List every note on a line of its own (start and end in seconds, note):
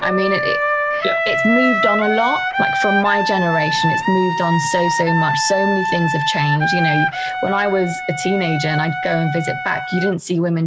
0.00 1.01 D5
1.01 2.01 E5
2.01 2.52 F#5
2.52 3.03 G5
3.04 4.02 A5
4.02 5.03 A#5
5.06 6.58 A5
6.59 7.10 G5
7.12 10.13 F#5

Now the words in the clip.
I mean, it, yeah. it's moved on a lot like from my generation it's moved on so so much. So many things have changed you know. When i was a teenager and i'd go and visit back you didn't see women